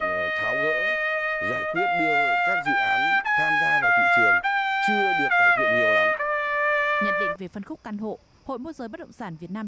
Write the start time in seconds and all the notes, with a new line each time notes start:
0.00 D#5
1.75 F5
2.64 G5
3.24 G#5
3.82 F5
4.43 G5
5.30 F5
5.56 D#5
6.18 D5